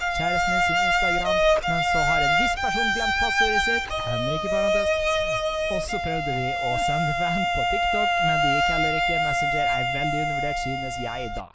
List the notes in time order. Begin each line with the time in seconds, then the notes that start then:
0.00 F5
1.24 D#5
1.62 F5
2.56 G5
3.89 D#5
5.88 F5